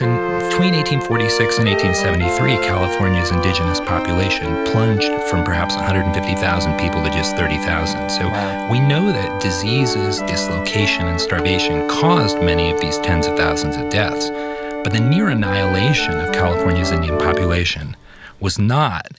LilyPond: <<
  \new Staff \with { instrumentName = "trumpet" } { \time 4/4 \tempo 4 = 109 c''2 d''4 dis''4 | f''4 g''8 d''8 g''2~ | g''4 fis''4 g''2~ | g''1~ |
g''4. fis''4 e''4.~ | e''8 fis''2.~ fis''8~ | fis''1 | g''4 fis''4 e''4 d''4 | }
  \new Staff \with { instrumentName = "viola" } { \time 4/4 a'2 ais'2 | c''4 ais'4 d''4 c''8 ais'8 | a'2 b'2~ | b'1~ |
b'4. fis'4 b'4 a'8~ | a'1~ | a'1 | b'4 a'4. g'8 fis'4 | }
  \new Staff \with { instrumentName = "saxophone" } { \time 4/4 f'2. g'4 | f'2~ f'8 d'8 dis'4 | e'4 d'2.~ | d'1~ |
d'2.~ d'8 cis'8~ | cis'8 d'2.~ d'8~ | d'1~ | d'2 cis'4 a4 | }
  \new Staff \with { instrumentName = "bassoon" } { \time 4/4 f2 ais4 a8 g8 | a4 ais4 b4 c'4 | cis'4 d'4 g2~ | g1~ |
g8 b4 a4 g4 a8~ | a8 d2.~ d8~ | d2 d'4 cis'4 | b4 a8 g8 a8 g,8 d4 | }
>>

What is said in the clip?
and between 1846 and 1873, California's indigenous population plunged from perhaps 150,000 people to just 30,000. So wow. we know that diseases, dislocation, and starvation caused many of these tens of thousands of deaths. But the near annihilation of California's Indian population was not,